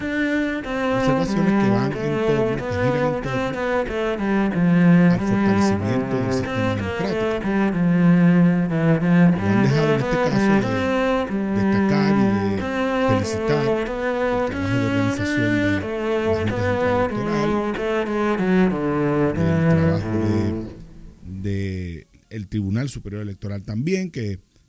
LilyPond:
\new Staff \with { instrumentName = "cello" } { \time 4/4 \tempo 4 = 93 d'4 c'4 g4 a4 | b4 c'8 b8 a8 g8 f4 | g4 c4 c'8 ais8 a8 g8 | f4. e8 f8 g8 a8 b8 |
g8 c'4 g2 c'8~ | c'8 a4 b4 cis'4 d'8~ | d'8 a4 b4 gis4 a8 | gis8 fis8 d4 e4 a,4 | }